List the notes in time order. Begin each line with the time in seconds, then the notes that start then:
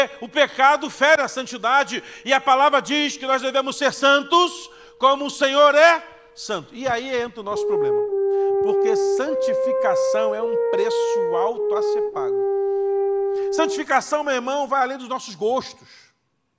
0.00 A#4
7.51 G#4
8.07 G4
9.25 C5
10.38 A#4
11.54 G#4
12.12 G4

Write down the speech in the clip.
o pecado fere a santidade e a palavra diz que nós devemos ser santos como o Senhor é santo. E aí entra o nosso problema. Porque santificação é um preço alto a ser pago. Santificação, meu irmão, vai além dos nossos gostos,